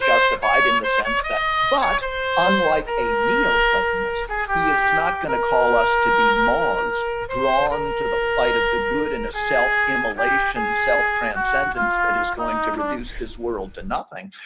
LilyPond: \new Staff \with { instrumentName = "oboe" } { \time 4/4 \tempo 4 = 148 c''4 cis''4 c''8 cis''8 dis''4~ | dis''8 cis''8 c''2 ais'4~ | ais'2~ ais'8 gis'8 g'4~ | g'4 ais'2.~ |
ais'2 c''4 ais'4~ | ais'2. gis'4~ | gis'4 g'4 gis'2 | fis'4 f'4. dis'4 d'8 | }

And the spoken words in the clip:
justified in the sense that, but unlike a Neoplatonist, he is not going to call us to be moths drawn to the light of the good in a self immolation, self transcendence that is going to reduce this world to nothing.